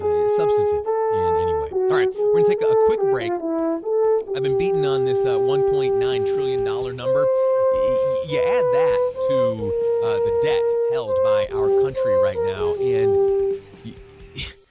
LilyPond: \new Staff \with { instrumentName = "horn" } { \time 4/4 \tempo 4 = 141 gis'2 a'2 | fis'4 gis'4 a'4 g'8 f'8 | e'4 a'4 g'2~ | g'1~ |
g'8 c''2. b'8~ | b'4. c''4 ais'4.~ | ais'2 c''4 g'4 | c''4 ais'8 gis'8 g'2 | }